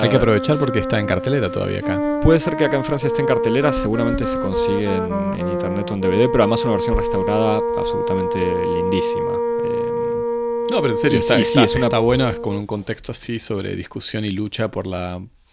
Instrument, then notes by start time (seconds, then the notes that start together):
bassoon
0.01 C4
1.80 D4
2.39 D#4
3.00 A#3
3.58 C4
3.91 C#4
4.20 C4
4.50 A#3
4.84 A3
5.08 G3
5.36 F3
6.00 A#3